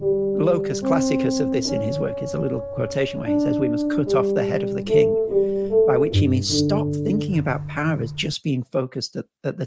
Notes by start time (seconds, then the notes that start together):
0.00 G3
0.81 C4
1.66 C#4
3.25 D4
4.05 G3
4.88 A3
5.30 G3
5.69 A3
6.12 G2
6.49 D3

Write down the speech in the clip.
locus classicus of this in his work is a little quotation where he says, "We must cut off the head of the king." By which he means stop thinking about power as just being focused at, at the